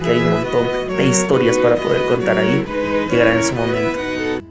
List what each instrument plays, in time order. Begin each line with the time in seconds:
0.00 cello E3, viola G#4, violin B4 E5
0.41 cello B3, viola F#4, violin D#5
0.88 cello F#3, violin A#4 C#5
1.31 cello B2, viola D#4, violin F#4 B4
1.74 cello B3, viola F#4, violin B4 D#5
2.19 cello F#3, violin A#4 C#5
2.52 viola E4
2.64 cello G#3, viola D#4, violin B4
3.08 cello C#4, viola E4, violin C#5
3.31 violin A#4
3.53 cello B3, viola F#4, violin B4 D#5
3.74 viola E4, violin E5
3.95 cello B2, viola D#4, violin F#5
4.17 violin A4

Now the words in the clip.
que hay un montón de historias para poder contar ahí, llegará en su momento.